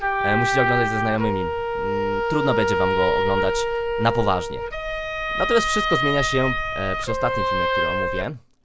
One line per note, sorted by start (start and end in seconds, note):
0.00 1.18 G4
1.19 4.71 A#4
4.71 7.06 D#5
7.06 8.24 C5